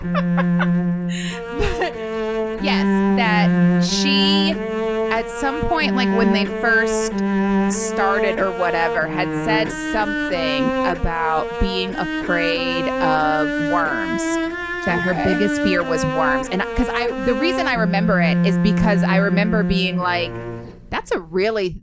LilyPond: \new Staff \with { instrumentName = "cello" } { \time 4/4 \tempo 4 = 93 f2 ais4 a4 | g4 f4 g4 a4 | ais4 g4 a4 g4 | a4 ais4 dis4 dis'8 d'8 |
c'4 ais4. dis'8 d'8 c'8~ | c'8 d'4 e'4 f'4 d'8~ | d'8 c'4 ais4 c'4 f8~ | f2. ais,4 | }